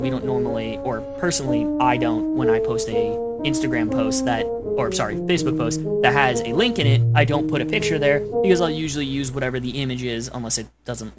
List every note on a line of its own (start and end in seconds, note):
0.00 0.20 C4
0.20 0.45 G#3
0.45 1.43 C#4
1.45 1.92 D4
1.92 2.41 D#4
2.41 2.90 A3
2.91 3.38 A#3
3.38 3.87 D#4
3.88 4.37 C4
4.37 4.61 A#3
4.64 4.85 G#3
4.85 5.09 F#3
5.10 5.35 F3
5.35 5.84 D#3
5.84 6.32 G#3
6.32 6.80 A#3
6.80 7.28 A#2
7.28 7.77 D#3
7.78 8.27 G#3
8.31 8.80 A#3